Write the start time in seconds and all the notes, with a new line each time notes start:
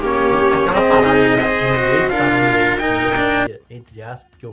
0.00 A#3 C#4 G4 C#5
0.71 C4 G#4 D#5
1.03 D#4
1.41 G#4 C5
1.76 F#4
2.08 D4 F4 A#4 F5
2.78 D#4 G5
3.15 D4